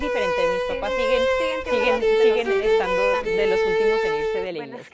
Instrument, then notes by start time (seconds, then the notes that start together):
violin
0.00 B4
0.83 C5
1.65 B4
2.00 A4
2.45 G4
2.62 A4
2.83 B4
3.24 A4